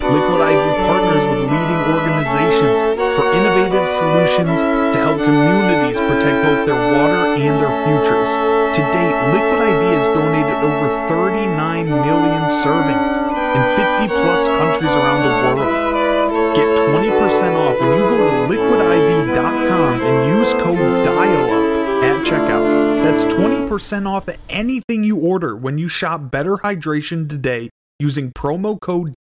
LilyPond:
<<
  \new Staff \with { instrumentName = "violin" } { \time 4/4 \tempo 4 = 81 d''2 e''2 | fis''4 d''4 e''4 fis''4 | g''4 fis''4 e''2~ | e''1 |
fis''2 g''4 fis''8 e''8 | fis''4 e''8 d''8 cis''4 b'4~ | b'4 a'4 b'4 c''4 | a'4. g'8 f'4 e'4 | }
  \new Staff \with { instrumentName = "violin" } { \time 4/4 fis'8 g'8 a'4 b'4 a'4 | cis''4 b'4 a'2~ | a'1~ | a'1~ |
a'2 b'4 cis''4 | d''8 cis''8 b'4 a'2 | gis'4 e'2. | f'4 e'4. d'4 cis'8 | }
  \new Staff \with { instrumentName = "saxophone" } { \time 4/4 d'2. cis'4 | fis'2 e'4 d'4 | e'4 d'4 cis'2~ | cis'1 |
d'2. cis'4 | d'4 e'2 fis'4 | e'8 d'8 cis'4 b4 a8 b8 | c'8 d'8 e'4 a2 | }
  \new Staff \with { instrumentName = "bassoon" } { \time 4/4 b4 fis4 gis4 a4 | ais4 b4 cis'4 d'4 | cis'4 d'4 a2~ | a1 |
d'4 cis'4 b4 ais4 | b8 a8 gis4 a4 d4 | e4 a,4 gis4 a4 | f4 cis4 d4 a,4 | }
>>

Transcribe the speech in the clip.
Liquid IV partners with leading organizations for innovative solutions to help communities protect both their water and their futures. To date, Liquid IV has donated over 39 million servings in 50 plus countries around the world. Get 20% off when you go to liquidiv.com and use code DIALUP at checkout. That's 20% off anything you order when you shop Better Hydration today using promo code